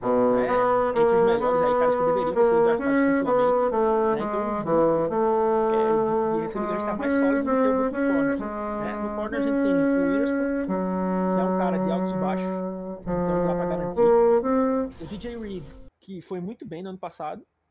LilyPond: \new Staff \with { instrumentName = "bassoon" } { \time 4/4 \tempo 4 = 129 b,4 b4 ais4 b4~ | b4 ais4 cis'4 b4 | a4 gis4 e4 a4~ | a2 gis4 cis'4 |
c'4 cis'4 gis2 | cis'2. fis4~ | fis1 | f2 ais4 c'4 | }